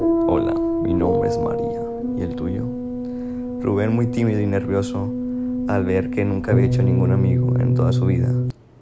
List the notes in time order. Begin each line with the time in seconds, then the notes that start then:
0.00 E4
1.02 A#3
2.01 B3
6.50 B2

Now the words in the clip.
hola, mi nombre es María, ¿y el tuyo? Rubén, muy tímido y nervioso, al ver que nunca había hecho ningún amigo en toda su vida,